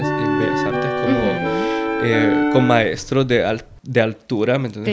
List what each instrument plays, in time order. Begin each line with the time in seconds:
0.00 tuba D4, clarinet D4 F#4, trumpet A5
0.38 tuba C#4
0.70 tuba B3, clarinet D5, trumpet G5
1.40 tuba C#4, clarinet E4 A4
2.06 clarinet D4, tuba D4, trumpet F#5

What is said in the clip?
en, Bellas Artes, como eh, con maestros de, de altura, ¿me entiendes?